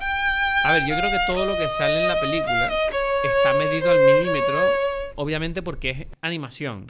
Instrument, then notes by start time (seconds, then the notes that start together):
violin
0.00 G5
0.89 F5
1.35 D#5
2.46 F5
2.68 D#5
2.92 C#5
3.80 C5
4.24 C#5